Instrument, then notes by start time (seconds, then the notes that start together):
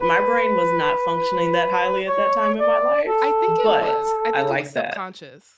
saxophone
0.00 B4
2.05 C#5
2.57 D5
3.04 A4